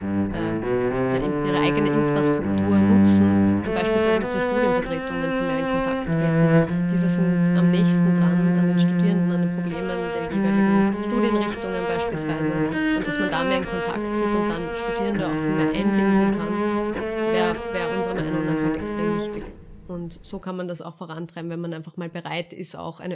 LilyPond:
\new Staff \with { instrumentName = "cello" } { \time 4/4 \tempo 4 = 99 g,8 a,8 b,8 c8 d2 | g,2 a4 b4 | c'2 e4 f4~ | f1 |
ais4 g4 gis4 ais4 | dis4 dis'8 d'8 c'8 ais8 gis4 | ais4 dis4 g4 gis4 | a4 ais4 dis4 gis4 | }